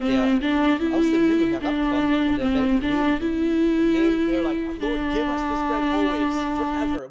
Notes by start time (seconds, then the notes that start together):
0.00 C4
0.41 D4
0.79 E4
1.61 D4
2.40 C4
2.81 D4
3.20 E4
4.80 D4